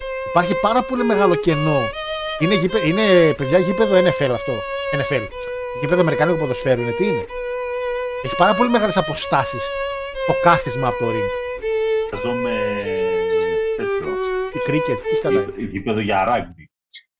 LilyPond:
\new Staff \with { instrumentName = "violin" } { \time 4/4 \tempo 4 = 124 c''2 gis'4 cis''4 | dis''4 cis''8 c''8 cis''4 c''4~ | c''4 cis''2 b'4~ | b'2 ais'4 b'4~ |
b'4 cis''4 dis''4 cis''4~ | cis''4 c''4 b'2 | a'4 b'4. a'4.~ | a'8 g'8 fis'4 b'4 a'8 g'8 | }